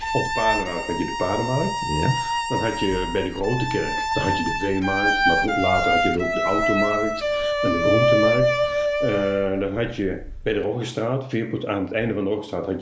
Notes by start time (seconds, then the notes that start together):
0.00 A5
0.65 A#5
3.43 A5
4.82 G5
5.47 F5
6.19 E5
7.21 D5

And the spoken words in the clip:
Op de paardenmarkt had je de paardenmarkt. Ja. Dan had je bij de grote kerk, dan had je de veemarkt, maar later had je ook de automarkt en de groentemarkt. Eh, dan had je bij de Roggestraat, Veerport, aan het einde van de Roggestraat had